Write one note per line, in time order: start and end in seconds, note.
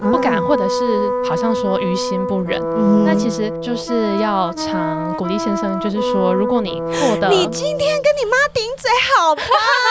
0.00 2.44 B3
2.44 3.83 E3
3.86 4.55 E4
4.55 5.22 D#4
5.22 5.91 E4
5.94 6.63 B3
6.63 8.03 E3